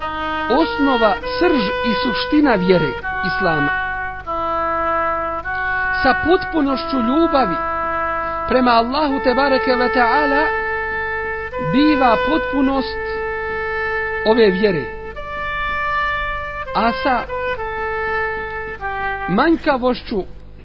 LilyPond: \new Staff \with { instrumentName = "oboe" } { \time 4/4 \tempo 4 = 99 dis'4 ais'4 b'2 | ais'4 fis'2 e'4~ | e'4 fis'2 e'4~ | e'2. a'4~ |
a'2. b'4~ | b'4 a'2.~ | a'4 d''2~ d''8 c''8~ | c''8 b'8 a'2 g'4 | }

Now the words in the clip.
osnova, srž i suština vjere Islama. Sa potpunošću ljubavi prema Allahu te bareke ve ta'ala biva potpunost ove vjere. A sa manjkavošću